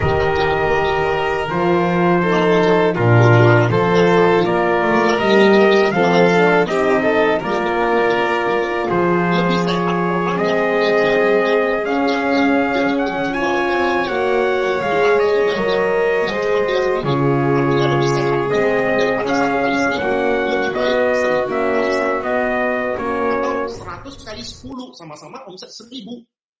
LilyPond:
<<
  \new Staff \with { instrumentName = "trumpet" } { \time 4/4 \tempo 4 = 81 dis''2 c''2 | ais'4 c''4 d''4 dis''4 | f''4 dis''4 d''2 | c''4 cis''4 dis''2 |
f''4. fis''8 gis''4 fis''4 | f''8 dis''2~ dis''8 cis''4~ | cis''4 dis''4 f''4 fis''4 | dis''4 e''4 dis''4 cis''4 | }
  \new Staff \with { instrumentName = "violin" } { \time 4/4 ais'2. a'4 | f'4 a'4 ais'2 | a'4 g'8 a'8 ais'2 | gis'1~ |
gis'2 cis''2~ | cis''2 c''4 gis'4~ | gis'2. fis'4~ | fis'1 | }
  \new Staff \with { instrumentName = "horn" } { \time 4/4 g'2 f'4 dis'4 | d'4 f'2 g'4 | c'8 d'8 dis'4 f'2~ | f'2 c'2 |
cis'2 f'4 fis'4 | gis'4 ais'4 gis'8 fis'8 f'4~ | f'4 c'4 cis'2 | b4 cis'4 b4 cis'4 | }
  \new Staff \with { instrumentName = "double bass" } { \time 4/4 dis2 f2 | ais,4 f4 ais8 a8 g4 | f4 c'4 ais2 | f2 gis2 |
cis'2~ cis'8 c'8 ais4 | gis4 fis4 gis4 cis4~ | cis4 gis4 cis'4 ais4 | b4 ais4 b4 ais4 | }
>>